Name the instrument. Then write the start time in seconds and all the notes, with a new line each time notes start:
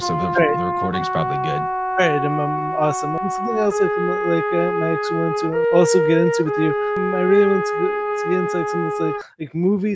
trombone
0.00 F4
0.91 F#4
3.70 G#4
5.52 A#4
6.45 G#4